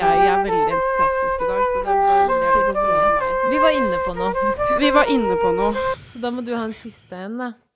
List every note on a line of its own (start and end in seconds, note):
0.00 0.46 G4
0.47 0.70 A4
0.70 1.38 C5
1.38 1.84 B4
1.85 2.28 G4
2.28 2.73 C5
2.74 3.19 D5
3.20 4.11 C5
4.15 4.33 A#4
4.33 4.56 C5
4.57 4.80 D5
4.81 5.04 C5
5.04 5.73 A#4
5.74 5.94 C5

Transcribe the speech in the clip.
Jeg, jeg er veldig entusiastisk i dag, så det ble, litt for mye av meg. Vi var inne på noe, Vi var inne på noe. så da må du ha en siste en, da.